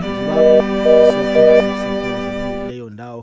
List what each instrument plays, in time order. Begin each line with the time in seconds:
0.00 cello G3, viola B3, violin G4 D5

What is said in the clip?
nje ba siyathokoza siyathokoza ki leyo ndawo.